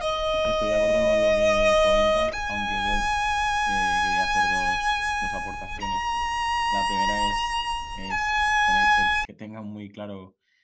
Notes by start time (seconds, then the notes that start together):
0.00 D#5
2.32 G#5
5.80 A#5
8.10 G#5